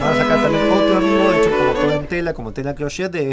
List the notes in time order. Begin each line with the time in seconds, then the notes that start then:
0.00 G#3 B3 B4 E5
0.47 E4 D5
0.99 A3 A4 C#5
1.49 D4 F#4 B4
1.72 B3 D4 C#5
1.88 D5